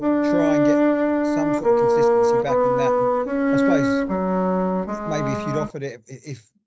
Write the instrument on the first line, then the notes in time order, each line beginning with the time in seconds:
bassoon
0.00 D4
1.63 A#3
2.46 B3
3.25 C#4
4.08 F#3
4.86 G#3